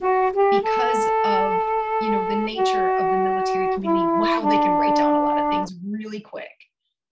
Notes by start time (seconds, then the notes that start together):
0.01 F#4
0.32 G4
0.61 A4
2.52 F#4
3.81 E4
4.40 D4